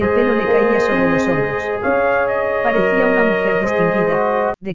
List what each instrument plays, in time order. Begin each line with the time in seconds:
0.00 tuba G#3, trombone G#4, horn C5, trumpet D#5
0.46 tuba A#3
0.91 tuba C4
1.35 tuba G#3
1.82 tuba C#4, horn C#5, trumpet F5
2.27 trumpet D#5
2.72 tuba F#3, trombone A#4
3.62 tuba G#3, trombone G#4, horn C5
4.10 trombone F#4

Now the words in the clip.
el pelo le caía sobre los hombros. Parecía una mujer distinguida, de